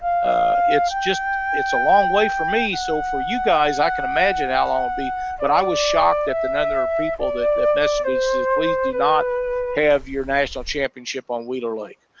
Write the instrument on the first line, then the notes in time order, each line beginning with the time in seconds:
flute
0.00 F5
0.89 G5
2.71 F#5
5.39 D5
6.27 E5
7.18 D5
8.04 C5
8.91 B4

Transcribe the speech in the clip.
uh, it's just it's a long way for me. So for you guys, I can imagine how long it'll be. But I was shocked at the number of people that that messaged me. Says, please do not have your national championship on Wheeler Lake.